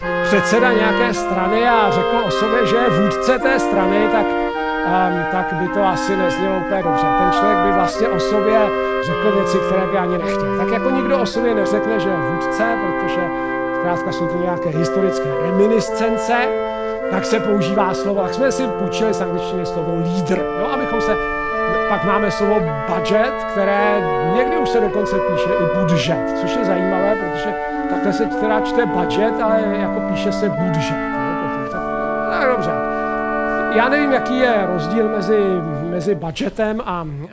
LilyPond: <<
  \new Staff \with { instrumentName = "flute" } { \time 4/4 \tempo 4 = 53 c''4 f''4 dis''4 f''4 | g''4 gis''4 g''8 f''8 dis''4 | d''2 c''2~ | c''4 e''2. |
f''2. e''4~ | e''4 fis''4 d''4 e''4 | fis''2 e''4. d''8~ | d''1 | }
  \new Staff \with { instrumentName = "oboe" } { \time 4/4 gis'8 ais'8 c''2 ais'4~ | ais'4 c''4 d''4 c''4~ | c''4 b'4 g'2~ | g'4 c''2.~ |
c''2 d''2 | cis''2 b'4 a'4~ | a'4 b'2 a'4 | fis'1 | }
  \new Staff \with { instrumentName = "clarinet" } { \time 4/4 f'4. gis'8 g'4 f'4 | dis'2 d'4 g'4 | gis'4 g'8 f'8 e'2~ | e'4 g'4 a'4 ais'8 g'8 |
a'1~ | a'4 fis'2 e'4 | d'2. cis'4 | a1 | }
  \new Staff \with { instrumentName = "bassoon" } { \time 4/4 f8 g8 gis8 ais8 c'4 d'4 | dis'4 c'4 b4 c'4 | f4 g4 c2~ | c4 c'8 b8 a4 c'4 |
f2 d4 a4~ | a4 ais4 b4 cis'4 | d'8 cis'8 b8 a8 g4 a4 | d1 | }
>>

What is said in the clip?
předseda nějaké strany a řekl o sobě, že je vůdce té strany, tak, um, tak by to asi neznělo úplně dobře. Ten člověk by vlastně o sobě řekl věci, které by ani nechtěl. Tak jako nikdo o sobě neřekne, že je vůdce, protože zkrátka jsou tu nějaké historické reminiscence, tak se používá slovo, tak jsme si půjčili z angličtiny slovo lídr, jo, abychom se Pak máme slovo budget, které někdy už se dokonce píše i budžet, což je zajímavé, protože takhle se teda čte budget, ale jako píše se budžet. Jo, potom. Tak, no, tak dobře. Já nevím, jaký je rozdíl mezi, mezi budgetem a, a,